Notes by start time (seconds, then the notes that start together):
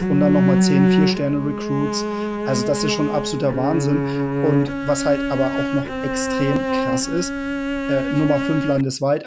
0.00 F#3
1.13 G#3
3.51 C#3
4.67 C#4
5.88 C4
7.02 C#4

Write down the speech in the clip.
und dann nochmal zehn Vier-Sterne-Recruits. Also das ist schon absoluter Wahnsinn. Und was halt aber auch noch extrem krass ist, äh, Nummer fünf landesweit,